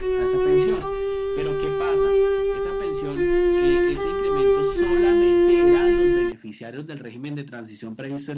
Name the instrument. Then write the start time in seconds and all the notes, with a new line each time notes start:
viola
0.00 F#4
0.81 G4
3.15 F4
3.96 G4
4.75 F4